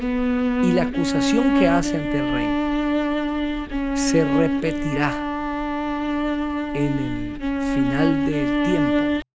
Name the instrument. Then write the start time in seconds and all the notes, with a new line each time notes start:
viola
0.00 B3
0.93 C#4
1.83 D4
3.70 C#4
4.64 D4
7.39 C#4
8.31 D4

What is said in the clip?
Y la acusación que hace ante el rey se repetirá en el final del tiempo,